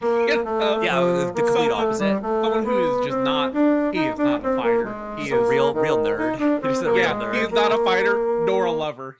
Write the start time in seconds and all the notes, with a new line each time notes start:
0.01 A#3
0.44 A3
0.89 F3
1.34 A#3
1.76 A3
1.98 G3
2.21 A3
2.64 B3
3.08 C4
3.53 D4
3.94 D#4
4.17 D4
4.43 C4
4.62 A#3
4.83 G#3
5.30 A#3
5.73 D#3
6.17 D#4
6.38 D4
6.61 C4
6.85 A#3
7.08 G#3
7.50 A#3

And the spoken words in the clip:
You know, yeah uh, the, the complete Someone- opposite someone who is just not. He is not a fighter. He Just is a real real nerd He's a yeah, real nerd He is not a fighter nor a lover.